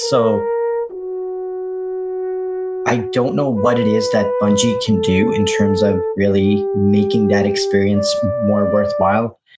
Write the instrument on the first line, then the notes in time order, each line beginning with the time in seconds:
horn
0.00 A#4
0.90 F#4
3.54 B4
4.85 A4
6.18 G4
7.93 D5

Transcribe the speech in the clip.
So I don't know what it is that Bungie can do in terms of really making that experience more worthwhile.